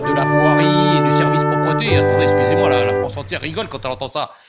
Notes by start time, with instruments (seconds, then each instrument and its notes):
0.00 tuba D3, trombone D4, horn F#4, trumpet D5
0.62 trumpet A4
1.86 tuba G2, trombone B3, horn D4, trumpet G4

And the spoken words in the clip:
de la voirie et du service propreté. Attendez, excusez-moi, la, la, France entière rigole quand elle entend ça.